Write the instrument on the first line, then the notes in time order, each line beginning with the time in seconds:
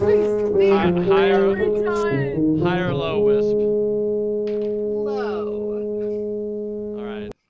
tuba
0.00 G#3
0.53 G3
0.82 F3
1.05 G3
1.58 G#3
2.11 C#3
2.33 D#3
2.60 F3
2.86 C#3
3.11 G#3